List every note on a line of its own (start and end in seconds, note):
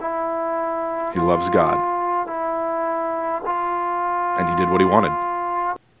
0.00 1.15 E4
1.15 2.26 F4
2.26 3.41 E4
3.45 5.76 F4